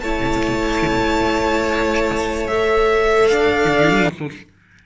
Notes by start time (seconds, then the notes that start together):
0.00 A3 E4 C#5 A5
2.47 A4 E5
3.28 D4 D5 F5